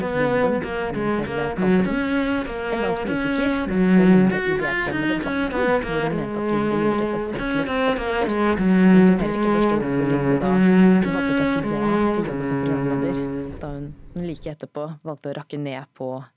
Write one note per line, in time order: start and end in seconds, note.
0.00 0.61 B3
0.63 0.93 A#3
0.94 1.24 G#3
1.25 1.56 A#3
1.56 1.85 F#3
1.85 2.45 C#4
2.45 3.06 A#3
3.06 3.68 C#4
3.68 4.30 F#3
4.30 4.59 F#4
4.59 4.90 F4
4.90 5.20 D#4
5.23 5.51 C#4
5.51 5.81 B3
5.83 6.10 A#3
6.10 7.33 G#3
7.38 7.66 C#4
7.66 7.97 C4
7.97 8.26 A#3
8.26 8.57 G#3
8.57 9.19 F#3
9.20 9.80 G#3
9.80 10.41 C#3
10.41 11.02 F#3
11.04 11.63 C#4
11.63 12.24 G#3
12.28 13.50 C#3